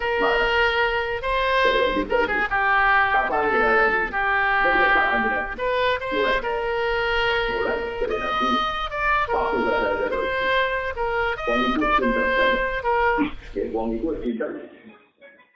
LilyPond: \new Staff \with { instrumentName = "oboe" } { \time 4/4 \tempo 4 = 145 ais'2. c''4~ | c''4 ais'8 gis'8 g'2 | a'2 g'2~ | g'4. b'4 c''4 ais'8~ |
ais'2.~ ais'8 dis''8~ | dis''4. d''4 ais'4.~ | ais'8 c''2 ais'4 dis''8~ | dis''8 d''8 c''2 ais'4 | }